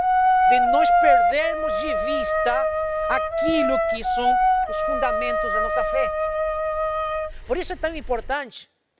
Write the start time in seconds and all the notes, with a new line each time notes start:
0.00 F#5
0.65 F5
1.36 D#5
3.30 E5
4.01 F#5
4.65 D#5